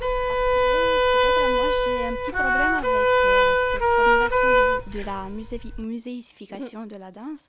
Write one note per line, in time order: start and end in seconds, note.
0.00 2.32 B4
2.32 2.82 F#4
2.83 3.80 B4
3.80 4.30 A#4
4.30 4.80 B4